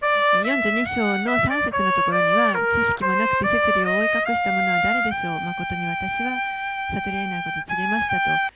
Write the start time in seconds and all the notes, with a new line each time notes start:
0.01 D5
0.44 E5
0.85 F#5
1.27 E5
1.49 D5
1.72 C#5
2.11 D5
2.54 A#4
3.01 C5
3.43 D5
3.85 D#5
4.25 F5
5.10 G5
7.68 G#5
8.09 G5